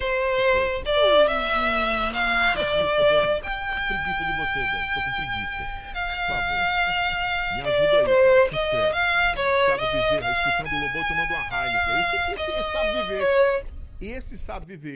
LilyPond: \new Staff \with { instrumentName = "violin" } { \time 4/4 \tempo 4 = 141 c''2 d''4 e''4~ | e''4 f''4 d''2 | g''1~ | g''2 f''2~ |
f''2 d''4 c''4 | dis''4 f''4 cis''4 dis''4 | f''4 gis''2 f''4~ | f''4 dis''2 cis''4 | }